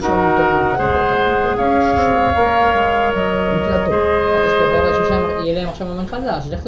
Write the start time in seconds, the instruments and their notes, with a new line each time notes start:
0.00 bassoon D#4, clarinet F#4, oboe A#4, flute F#5
0.75 bassoon G#3, clarinet G#4, oboe C5
1.56 bassoon C#4, oboe C#5, flute F5
1.95 bassoon C4
2.34 bassoon A#3, clarinet A#4
2.73 bassoon G#3
3.14 bassoon F#3, flute D#5
3.88 bassoon G#3, clarinet G#4, oboe C5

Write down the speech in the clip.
שם, טוטנאם כרגע הייתה במקום השישי במקרה הטוב. במקרה הטוב. אל תשכחו אבל שיש להם, יהיה להם עכשיו מאמן חדש,